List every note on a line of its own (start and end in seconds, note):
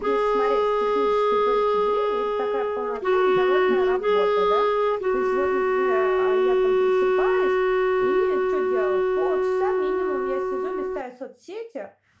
0.01 3.01 G#4
3.02 3.99 F#4
3.99 4.99 G#4
5.00 11.00 F#4